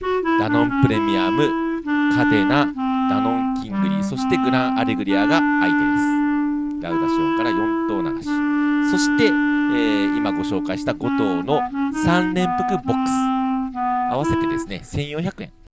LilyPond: \new Staff \with { instrumentName = "clarinet" } { \time 4/4 \tempo 4 = 131 fis'8 e'8 d'8 cis'8 e'2 | d'2 c'2 | g4 c'2 d'4~ | d'2. e'4~ |
e'2 d'2~ | d'1 | cis'4 b8 cis'8 dis'4 b4 | c'2 b4 e'4 | }